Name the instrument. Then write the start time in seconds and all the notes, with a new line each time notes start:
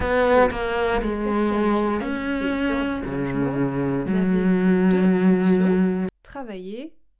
cello
0.00 B3
0.50 A#3
1.02 G#3
2.01 C#4
3.05 C#3
4.05 F#3